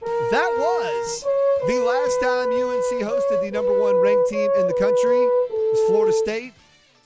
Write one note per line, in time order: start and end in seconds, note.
0.01 1.21 A#4
1.22 1.60 C#5
1.60 3.07 B4
3.07 3.47 C#5
3.51 4.31 B4
4.31 4.69 C#5
4.69 5.49 B4
5.50 6.30 A4